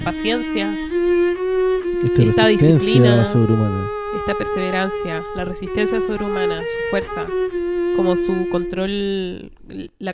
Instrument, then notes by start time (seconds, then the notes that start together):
viola
0.00 D#4
0.90 F4
1.35 F#4
1.82 F4
2.75 F#4
3.18 G#4
5.66 F#4
6.16 G#4
6.59 A#4
7.07 G#4
7.27 F#4
7.49 F4